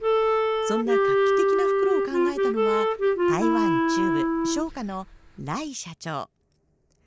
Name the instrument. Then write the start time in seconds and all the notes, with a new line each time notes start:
clarinet
0.00 A4
0.85 G4
2.10 F4
2.35 G4
2.53 A4
2.98 G4
3.16 F4
3.37 E4